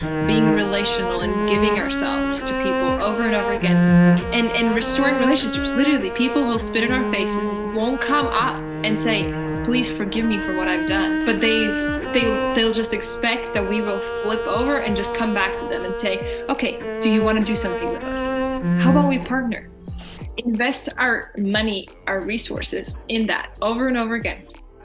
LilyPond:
\new Staff \with { instrumentName = "cello" } { \time 4/4 \tempo 4 = 100 dis4 ais4 gis4 cis'4 | c'4 ais4 f4 ais4 | c'4 cis'4 ais4 gis4~ | gis4 ais4 dis2~ |
dis4 dis'2 d'4 | c'4 ais2.~ | ais1 | a4 ais4 c'4 f4 | }